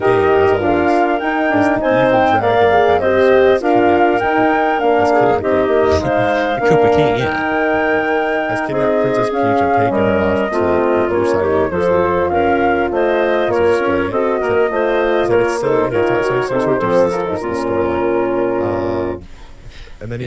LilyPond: <<
  \new Staff \with { instrumentName = "flute" } { \time 4/4 \tempo 4 = 100 dis''4 f''4 g''4 gis''8 g''8 | f''4 dis''4 f''4 g''4 | f''4 dis''4 f''2 | g''2~ g''8 dis''4 f''8~ |
f''8 dis''2 cis''4 c''8~ | c''8 f''4 dis''4 cis''4 dis''8~ | dis''4. cis''8 c''8 cis''4 c''8~ | c''8 ais'2.~ ais'8 | }
  \new Staff \with { instrumentName = "clarinet" } { \time 4/4 ais'2. c''4 | d''4 c''4 ais'2~ | ais'8 gis'8 g'4 c''4 ais'4~ | ais'2~ ais'8 gis'4.~ |
gis'8 ais'4 f'4. g'8 a'8~ | a'8 ais'4 c''4 ais'4 a'8 | ais'8 c''4 ais'8 a'8 ais'4 a'16 g'16 | a'4 f'2. | }
  \new Staff \with { instrumentName = "horn" } { \time 4/4 g'4 f'4 dis'2 | ais'8 gis'8 g'4 f'4 dis'4 | d'4 dis'2 d'4 | dis'2.~ dis'8 cis'8~ |
cis'4. c'4 cis'8 dis'8 f'8~ | f'2.~ f'8 fis'8~ | fis'8 f'4. dis'8 f'8 fis'8 dis'8 | c'8 f'16 dis'16 cis'2. | }
  \new Staff \with { instrumentName = "bassoon" } { \time 4/4 dis'4 d'4 dis'8 d'8 c'4 | ais4 c'4 d'4 dis'4 | ais4 c'8 ais8 gis4 ais4 | dis2~ dis8 c'4 cis'8~ |
cis'8 g4 a4 ais4 f8~ | f8 cis'4 a4 ais8 cis'8 c'8 | ais8 a4 ais4 dis4 c8 | f4 ais,2. | }
>>